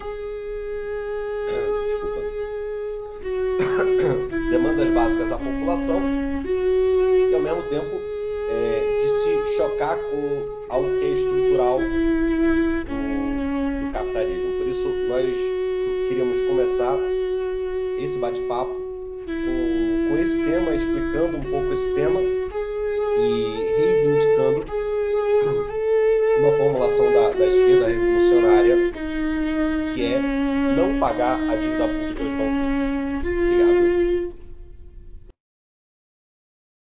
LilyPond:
\new Staff \with { instrumentName = "viola" } { \time 4/4 \tempo 4 = 56 gis'2. fis'4 | e'4 cis'4 fis'4 gis'4~ | gis'2 fis'4 e'4 | cis'4 fis'2.~ |
fis'2 e'2 | fis'4 gis'4 a'4 gis'4 | a'4 gis'8 fis'8 f'4 dis'4 | cis'4 dis'4 cis'4 f'4 | }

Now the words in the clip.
Desculpa. demandas básicas à população e, ao mesmo tempo, é, de se chocar com algo que é estrutural do, do capitalismo. Por isso, nós queríamos começar esse bate-papo com, com esse tema, explicando um pouco esse tema e reivindicando uma formulação da, da esquerda revolucionária que é não pagar a dívida pública aos banqueiros. Obrigado.